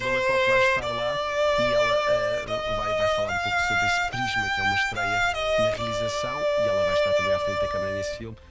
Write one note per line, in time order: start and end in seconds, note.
0.00 0.81 C5
0.81 2.45 D5
2.47 3.28 D#5
3.28 4.10 F5
4.11 4.94 G5
4.95 5.33 F5
5.33 5.74 D#5
5.77 8.21 D5